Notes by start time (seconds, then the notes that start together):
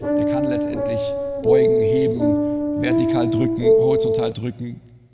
0.02 D4
0.75 C#4
1.43 A3
2.19 D4
2.87 E4
3.62 A3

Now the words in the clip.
der kann letztendlich beugen, heben, vertikal drücken, horizontal drücken.